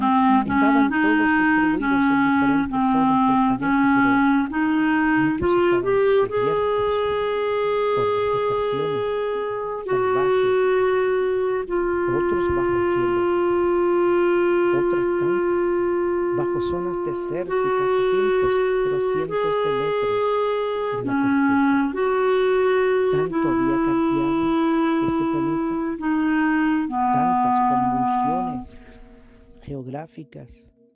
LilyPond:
\new Staff \with { instrumentName = "clarinet" } { \time 4/4 \tempo 4 = 67 c'8 cis'8 dis'4 cis'4 c'4 | cis'4 dis'4 f'8 g'8 gis'4~ | gis'2. fis'4~ | fis'4 f'2.~ |
f'2.~ f'8 fis'8~ | fis'4. gis'2 cis'8~ | cis'8 fis'4. e'2~ | e'4 dis'4 b2 | }